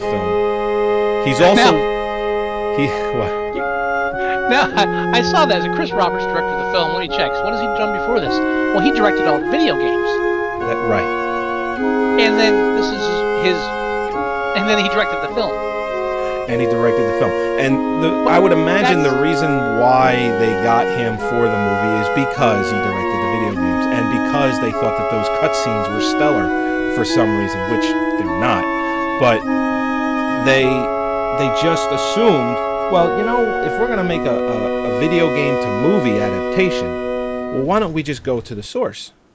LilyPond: <<
  \new Staff \with { instrumentName = "clarinet" } { \time 4/4 \tempo 4 = 51 dis''2. f''8 fis''8 | gis''4 fis''4 f''4 fis''4 | gis''4 fis''2. | f''4 dis''4 cis''4 dis''4 |
f''4 fis''4 f''4 fis''8 ais''8 | gis''4 e''4 fis''4 gis''4 | a''4 gis''4 e''2 | fis''4 dis''2. | }
  \new Staff \with { instrumentName = "viola" } { \time 4/4 c''2. cis''4~ | cis''2. c''8 ais'8 | gis'4 cis''4 gis'4 c''4 | cis''4 c''4 ais'4 gis'4~ |
gis'4 ais'4 b'4 cis''4 | dis''4 cis''4. b'4. | cis''4 dis''4 cis''2~ | cis''4 b'2. | }
  \new Staff \with { instrumentName = "saxophone" } { \time 4/4 gis'2.~ gis'8 fis'8 | gis'4 ais'4 gis'4 fis'4 | f'2 dis'4 gis'4~ | gis'4. fis'8 f'4 dis'4 |
cis'2 gis'4 fis'8 f'8 | dis'4 gis'4 fis'4 e'4~ | e'4 dis'4 gis'2 | fis'1 | }
  \new Staff \with { instrumentName = "tuba" } { \time 4/4 gis2. cis'4 | f4 fis4 cis'4 dis'4 | f'4 ais4 c'4 gis4 | cis'4 gis4 ais4 c'4 |
cis'4 fis4 gis4 ais4 | c'4 cis'4 dis'4 e'8 dis'8 | cis'4 c'4 cis'2 | ais4 b2. | }
>>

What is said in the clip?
film, he's also Now- he what Now I, I saw that as a Chris Roberts directed the film. Let me check. So what has he done before this? Well, he directed all the video games, that right. and then this is his, his and then he directed the film. and he directed the film. And the I would imagine the reason why they got him for the movie is because he directed the video games and because they thought that those cutscenes were stellar for some reason, which they're not. But they they just assumed, well, you know, if we're gonna make a, a, a video game to movie adaptation, well, why don't we just go to the source?